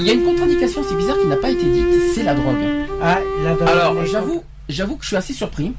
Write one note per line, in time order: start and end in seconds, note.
0.00 0.72 F4
0.73 1.44 G4
1.44 2.17 F4
2.17 2.87 D4
2.87 4.32 G4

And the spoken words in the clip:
il y a une contradiction, c'est bizarre, qui n'a pas été dite. C'est la drogue. Ah, là, dans Alors, j'avoue, j'avoue que je suis assez surpris.